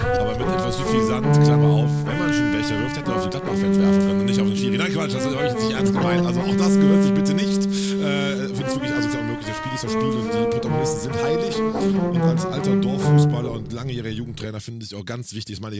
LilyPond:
\new Staff \with { instrumentName = "double bass" } { \time 4/4 \tempo 4 = 143 b4 fis4 a4 d4~ | d4 d'2~ d'16 fis8.~ | fis16 g2.~ g8.~ | g16 c'8 b8 a8 g8 f4 g8.~ |
g1~ | g8 c'8 d'4. dis'4 a8~ | a8 ais4 dis4 ais4 a8 | g8 f8 e8 fis8 g4 d4 | }